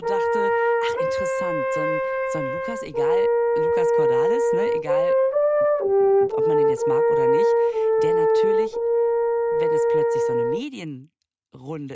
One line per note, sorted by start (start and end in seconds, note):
0.01 0.96 A#4
0.96 2.89 C5
2.93 4.86 A#4
4.86 5.32 C5
5.32 5.80 D5
5.80 6.28 G4
6.29 6.77 A4
6.77 7.72 A#4
7.72 8.69 A4
8.72 10.63 A#4